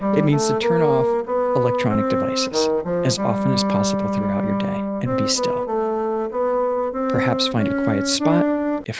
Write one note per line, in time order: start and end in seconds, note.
0.00 0.30 G3
0.30 0.61 A3
0.61 1.24 A#3
1.25 1.87 B3
1.87 2.51 C4
2.51 2.82 D#3
2.84 3.15 F3
3.16 5.04 G3
5.04 5.35 C4
5.35 5.66 B3
5.66 6.29 A3
6.31 6.92 B3
6.92 7.55 C4
7.56 8.18 C#4
8.18 8.81 D4